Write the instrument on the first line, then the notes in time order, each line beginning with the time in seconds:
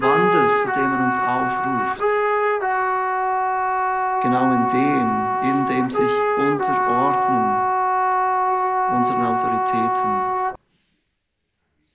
trombone
0.01 G#4
0.66 F#4
2.00 G#4
2.61 F#4
5.93 G#4
6.59 F#4